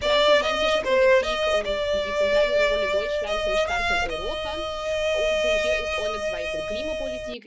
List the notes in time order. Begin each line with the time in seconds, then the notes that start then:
0.01 D5
0.42 D#5
0.84 C5
1.22 D#5
1.64 D5
3.26 D#5
3.67 F5
4.09 D#5